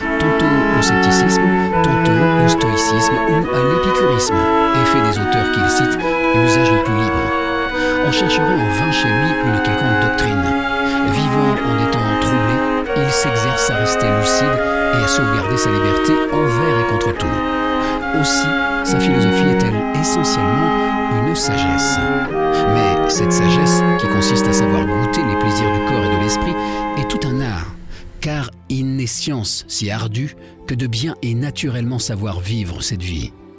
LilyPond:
<<
  \new Staff \with { instrumentName = "oboe" } { \time 4/4 \tempo 4 = 70 a'2 b'4 cis''4 | dis''4 e''4 fis''4 gis''4 | fis''2 gis''4 fis''4 | f''4 dis''2 fis''4~ |
fis''4 f''4 dis''4 cis''4 | dis''4 f''4 fis''4 dis''4~ | dis''4 f''4 dis''4 cis''4~ | cis''4 c''2. | }
  \new Staff \with { instrumentName = "flute" } { \time 4/4 e'4 fis'8 a'4 gis'8 a'4 | b'4 a'8 gis'8 fis'4 b'4 | cis''4 b'8 a'8 gis'2~ | gis'2. cis''4 |
dis''4. cis''8 ais'2 | gis'2 ais'4 gis'4~ | gis'2 g'4 gis'4 | ais'4 gis'2. | }
  \new Staff \with { instrumentName = "clarinet" } { \time 4/4 cis'2 e'2 | fis'4 e'4 b4 e'4~ | e'4 dis'2. | cis'4 c'8 cis'8 dis'4 ais'4 |
gis'2 fis'4 f'4 | dis'4 cis'2 c'4~ | c'4 cis'8 c'8 ais4 f'4 | dis'1 | }
  \new Staff \with { instrumentName = "cello" } { \time 4/4 a8 gis8 fis4 e4 a4 | b4 cis'4 dis'4 e'4 | ais4 b4 c'2 | cis'4 gis8 ais8 c'4 ais4 |
c'4 cis'4 dis'4 ais4 | c'4 cis'4 fis4 gis4~ | gis4 cis4 dis4 f4 | g4 gis2. | }
>>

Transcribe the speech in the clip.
tantôt au scepticisme, tantôt au stoïcisme ou à l'épicurisme, et fait des auteurs qu'il cite l'usage le plus libre. On chercherait en vain chez lui une quelconque doctrine. Vivant en des temps troublés, il s'exerce à rester lucide et à sauvegarder sa liberté envers et contre tout. Aussi, sa philosophie est-elle essentiellement une sagesse. Mais cette sagesse, qui consiste à savoir goûter les plaisirs du corps et de l'esprit, est tout un art, car il n'est science si ardue que de bien et naturellement savoir vivre cette vie.